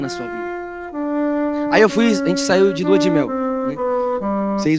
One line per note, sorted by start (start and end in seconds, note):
0.00 0.92 F4
0.92 1.86 D4
1.87 2.81 C#4
2.81 3.26 D4
3.26 3.73 C4
3.75 4.19 B3
4.19 4.66 G3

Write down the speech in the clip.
na sua vida. Aí eu fui, a gente saiu de lua de mel, né? Seis